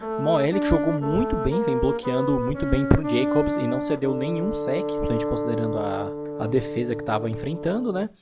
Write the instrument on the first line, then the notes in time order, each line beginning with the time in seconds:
bassoon
0.00 A3
0.51 D4
1.01 A3
1.50 A#3
2.02 B3
2.52 C#4
3.01 D4
4.00 D3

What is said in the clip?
Moelle que jogou muito bem, vem bloqueando muito bem pro Jacobs e não cedeu nenhum sec, principalmente considerando a, a defesa que estava enfrentando, né?